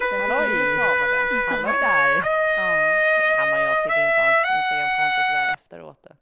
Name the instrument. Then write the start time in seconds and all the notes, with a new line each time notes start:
trumpet
0.00 B4
1.66 C#5
2.22 D#5
3.88 E5
4.44 F#5